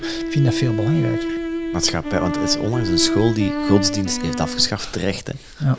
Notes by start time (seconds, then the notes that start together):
0.00 E4
2.03 D4
2.72 E4
3.38 D4
4.04 B3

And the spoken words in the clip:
Ik vind dat veel belangrijker. Maatschappij. Want het is onlangs een school die godsdienst heeft afgeschaft, terecht. Hè. Ja.